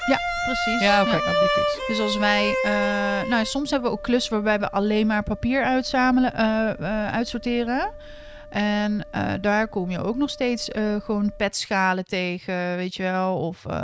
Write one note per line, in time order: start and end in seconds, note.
0.00 0.87 F5
0.87 1.75 D5
1.78 3.53 C5
3.53 11.47 D5